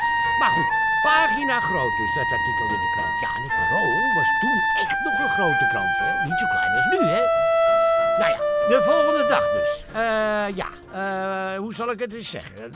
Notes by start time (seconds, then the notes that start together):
0.00 A#5
0.69 A5
1.39 A#5
3.48 A5
4.87 G5
6.29 F#5
6.96 E5
8.38 D5